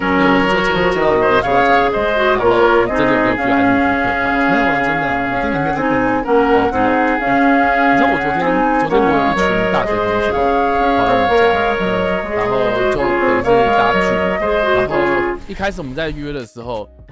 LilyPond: <<
  \new Staff \with { instrumentName = "flute" } { \time 4/4 \tempo 4 = 125 cis''2 dis''4 f''4 | dis''4 cis''4 dis''4 f''4~ | f''2.~ f''8 fis''8 | gis''4 fis''2 f''4~ |
f''4 fis''8 gis''4 fis''8 f''8 dis''8~ | dis''4. f''2~ f''8~ | f''8 dis''2~ dis''8 cis''4 | f''4 dis''2 cis''4 | }
  \new Staff \with { instrumentName = "oboe" } { \time 4/4 ais'2~ ais'8 c''8 cis''4 | c''4 ais'4 gis'2~ | gis'1~ | gis'4 ais'4 gis'2~ |
gis'2~ gis'8 cis''4.~ | cis''8 c''4 cis''2~ cis''8~ | cis''2 c''4 gis'4 | cis''2 c''4 gis'4 | }
  \new Staff \with { instrumentName = "clarinet" } { \time 4/4 cis'4 fis'2 gis'4~ | gis'8 fis'8 f'4 dis'4 cis'4~ | cis'1 | dis'4 cis'4 dis'4 cis'4~ |
cis'4. dis'4 cis'4 ais'8~ | ais'8 gis'2. ais'8~ | ais'4. gis'4 fis'8 f'4 | ais'2 gis'8 fis'8 f'4 | }
  \new Staff \with { instrumentName = "bassoon" } { \time 4/4 fis4. f8 dis4 cis4 | gis4 ais4 c'4 cis'4~ | cis'4 cis2 cis'4 | c'4 ais4 c'4 cis'4~ |
cis'4. c'4 ais8 gis8 fis8~ | fis8 gis4 cis4 cis'8 c'8 ais8 | gis8 fis4 gis4. cis8 c'8 | ais8 gis8 fis4 gis4 cis4 | }
>>